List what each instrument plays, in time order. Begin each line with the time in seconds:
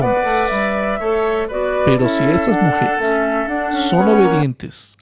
0.00 bassoon B3, clarinet B4, oboe D5, flute F#5
0.23 bassoon A3
0.48 bassoon G3, flute E5
0.99 bassoon A3, clarinet A4, oboe C#5
1.48 bassoon B3, clarinet F#4, oboe B4, flute D5
1.97 bassoon C#4, clarinet E4, oboe A4, flute E5
2.48 bassoon D4, clarinet D4, flute F#5
2.98 bassoon A3, clarinet C#4, flute E5
3.46 bassoon D4, clarinet D4, flute F#5
3.72 bassoon C#4
3.94 bassoon B3, clarinet C#4, oboe C#5
4.22 bassoon A#3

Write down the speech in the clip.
hombres. Pero si esas mujeres son obedientes